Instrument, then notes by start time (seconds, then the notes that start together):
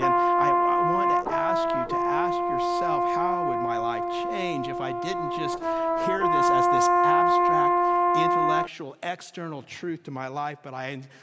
trombone
0.00 F4
1.29 E4
1.88 F4
5.60 E4
6.20 F4